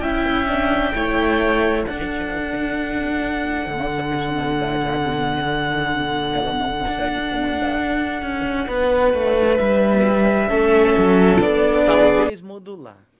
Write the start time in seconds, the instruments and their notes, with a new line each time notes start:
0.00 cello C#4, viola E4, violin E5 G5
0.47 viola D4
0.94 cello A3, viola E4, violin C#5
1.84 viola D4, cello D4, violin A4 F#5
3.66 cello D3
6.87 cello D4
8.22 cello C#4
8.67 cello B3, violin B4
9.13 cello A3
9.57 cello G3, violin E5
10.48 cello A3, viola C#4, violin A4
10.97 cello F#3
11.39 cello B3, viola D4, violin D5
11.85 violin G#4